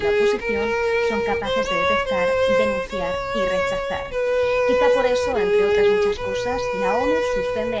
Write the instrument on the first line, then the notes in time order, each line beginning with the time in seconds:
violin
0.00 G#4
0.40 A#4
1.44 C5
1.64 C#5
2.05 C5
2.89 C#5
4.11 B4
5.33 G#4
6.16 B4